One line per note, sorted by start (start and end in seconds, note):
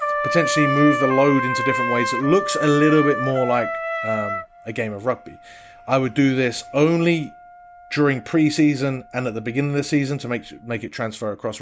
0.00 1.10 D5
1.10 2.21 C5
2.22 3.33 D5
3.34 4.44 E5
4.44 10.83 F5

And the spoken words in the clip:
potentially move the load into different ways. It looks a little bit more like um, a game of rugby. I would do this only during preseason and at the beginning of the season to make make it transfer across